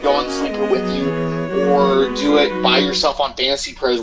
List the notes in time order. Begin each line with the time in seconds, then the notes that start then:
0.00 B3 D#4 F#4 D#5
0.25 A#3 C#4
0.49 G#3 B3 G#4
0.75 F#3
1.00 E3 C#5
1.48 F#3 A#3 F#4
1.97 G#3 B3 B4
2.26 C#4 F4
2.47 F#3 D#4 F#4